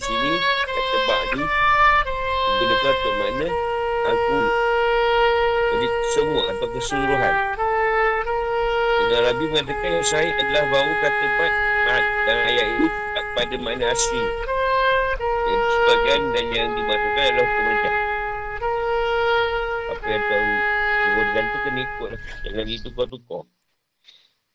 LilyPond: \new Staff \with { instrumentName = "oboe" } { \time 4/4 \tempo 4 = 87 cis''4 c''4 d''4 c''4~ | c''4 ais'2.~ | ais'2 g'4 a'4 | ais'2 gis'2~ |
gis'1 | ais'4 c''4 ais'2 | gis'2. ais'4~ | ais'4 gis'2. | }